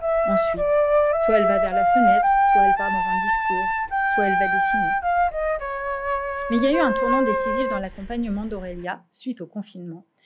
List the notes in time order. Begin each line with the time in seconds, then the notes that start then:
0.00 E5
0.57 D5
1.12 E5
1.70 F5
2.22 G5
2.76 A5
3.90 G5
5.02 F5
5.31 D#5
5.59 C#5
6.71 C5